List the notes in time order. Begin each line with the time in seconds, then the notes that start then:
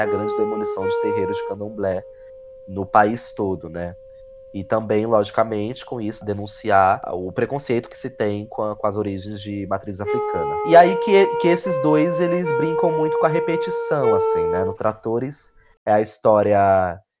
0.00 G#4
0.77 A#4
1.55 C5
10.02 G#4
10.80 A#4
11.63 C5
12.41 A#4
13.98 A4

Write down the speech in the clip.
A grande demolição de terreiros de candomblé no país todo, né? E também, logicamente, com isso, denunciar o preconceito que se tem com, a, com, as origens de matriz africana. E aí que, que esses dois, eles brincam muito com a repetição, assim, né? No Tratores é a história